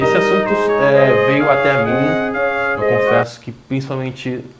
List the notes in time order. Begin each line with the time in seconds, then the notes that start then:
0.00 G3 D#4 A#4 D#5
0.46 G#3 G#4 C5
0.68 C#5
0.92 G#4 C5 D#5
1.39 C#4 C#5 F5
1.84 C4 D#5 F#5
2.33 C#4 C#5 F5
2.77 G#3 C5 D#5
3.05 F#4